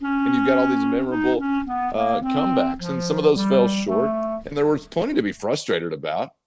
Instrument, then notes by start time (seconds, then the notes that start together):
clarinet
0.00 C#4
1.08 D#4
1.37 C#4
1.65 B3
1.94 A#3
2.20 C4
2.77 F3
3.32 G3
3.86 A3